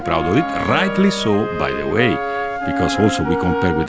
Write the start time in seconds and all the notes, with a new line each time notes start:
0.00 G#3 F4 C#5 F5
0.34 C#4
0.67 G3 A#4 D#5
1.30 G#3 G#4 C5
1.94 C#3 C#5 F5
2.59 C#4 G#4
2.91 C4
3.21 A#3 A#4 F#5